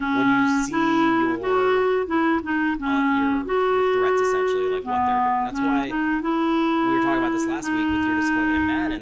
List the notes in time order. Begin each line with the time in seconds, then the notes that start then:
0.00 C#4
0.70 E4
1.39 F#4
2.07 E4
2.42 D#4
2.77 C#4
3.45 F#4
4.82 B3
5.50 C#4
5.87 D#4
6.21 E4
7.60 D#4